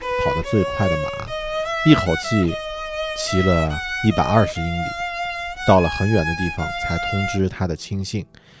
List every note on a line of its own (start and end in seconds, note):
0.01 0.42 B4
0.43 1.26 C#5
1.27 1.65 D#5
1.65 2.06 E5
2.06 2.23 F#5
2.23 2.44 E5
2.48 3.26 D#5
3.26 3.67 E5
3.70 4.09 F#5
4.09 4.51 D#5
4.54 5.56 F5
5.56 5.77 F#5
5.77 6.58 G#5
6.58 7.38 F5